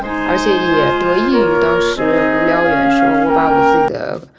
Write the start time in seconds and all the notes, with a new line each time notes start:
0.00 G#3 D#4 C5 G#5
0.69 F4
1.30 A#3 A#4 C#5
1.94 C4 D#4 G#4 D#5
2.61 C#4 F5
3.26 A#3 A#4 G5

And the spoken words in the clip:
而且也得益于当时无聊猿说，我把我自己的